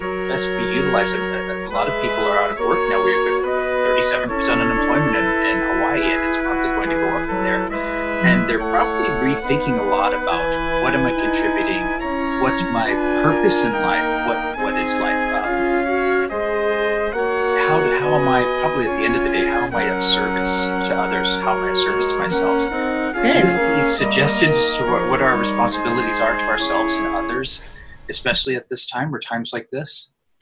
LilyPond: <<
  \new Staff \with { instrumentName = "trumpet" } { \time 4/4 \tempo 4 = 70 cis''2 e''4 cis''4 | dis''4 cis''4 b'2~ | b'4 e''4 fis''2 | gis''2 ais''4 gis''4 |
g''4 gis''4 f''4 dis''4 | fis''4 gis''2 fis''4~ | fis''4 cis''4 fis''4 f''4 | dis''4 cis''4 c''4 cis''4 | }
  \new Staff \with { instrumentName = "oboe" } { \time 4/4 ais'2 b'4 cis''4 | b'4 a'2 gis'8 fis'8 | gis'8 a'8 b'4 cis''4 b'4~ | b'2 cis''4 b'8 ais'8~ |
ais'4 gis'4. cis''8 c''4 | cis''4 dis''4 cis''8 gis'8 ais'4~ | ais'2. gis'4 | ais'2 gis'2 | }
  \new Staff \with { instrumentName = "viola" } { \time 4/4 fis'2 gis'4 fis'4~ | fis'4 e'2.~ | e'2. dis'4 | e'2. f'4 |
ais4 dis'4 f'8 fis'8 gis'4 | fis'2 f'4 cis'4~ | cis'4 fis'4 cis'8 dis'8 f'8 cis'8 | ais4 dis'2 e'4 | }
  \new Staff \with { instrumentName = "bassoon" } { \time 4/4 fis2 gis4 ais4 | b4 cis'8 d'8 e'2 | e8 fis8 gis4 a4 b4 | e4 dis'4 cis'4 d'4 |
dis'4 c'4 cis'4 gis4 | ais4 b4 cis'4 fis4~ | fis4. gis8 ais8 c'8 cis'8 ais8 | g8 dis8 f8 g8 gis4 cis4 | }
>>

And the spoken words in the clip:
best be utilized. A, a, lot of people are out of work now. We have 37% unemployment in, in Hawaii, and it's probably going to go up from there. Mm-hmm. And they're probably rethinking a lot about what am I contributing? What's my purpose in life? What what is life? Um, how do, how am I probably at the end of the day? How am I of service to others? How am I of service to myself? Good. Do you have any suggestions as to what, what our responsibilities are to ourselves and others, especially at this time or times like this?